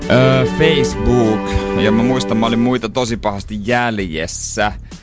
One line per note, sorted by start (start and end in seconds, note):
0.00 0.91 F#3
0.00 2.69 D4
0.00 0.91 A4
0.00 0.93 A4
0.91 2.70 G3
0.91 2.72 G4
0.91 2.73 B4